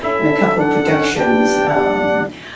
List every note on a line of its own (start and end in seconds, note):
0.00 0.57 C#4
0.00 0.55 E4
0.00 1.14 A4
0.00 0.59 E5
0.55 0.84 D4
0.55 1.14 D4
0.55 1.17 F#5
0.88 1.14 C#4
1.14 1.73 B3
1.14 2.28 D4
1.14 1.71 G4
1.14 1.69 G5
1.69 2.29 G3
1.69 2.29 D5
1.69 2.26 F#5